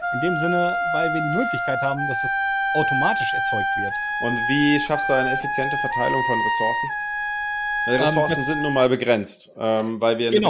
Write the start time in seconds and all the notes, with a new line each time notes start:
0.00 F5
1.96 G5
3.89 G#5
4.92 G5
5.41 G#5
5.91 A#5
6.88 G#5